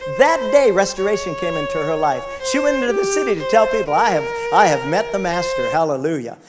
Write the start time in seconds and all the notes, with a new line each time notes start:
0.00 C5
0.96 C#5
2.39 C5
2.87 G4
3.38 C5
3.85 A#4
5.29 C5